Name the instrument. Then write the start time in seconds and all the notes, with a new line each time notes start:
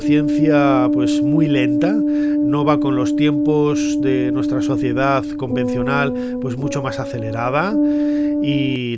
tuba
0.00 D4
5.48 B3
6.61 C#4
7.69 D4